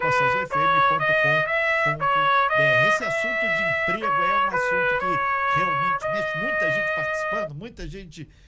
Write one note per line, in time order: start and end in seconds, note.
0.00 0.49 B4
0.50 0.99 C#5
0.99 1.46 D#5
1.46 1.96 E5
2.00 2.49 C#5
2.49 2.99 D#5
3.00 4.00 E5
4.01 4.51 C#5
4.52 5.00 B4
5.00 6.00 C#5
6.01 7.49 D#5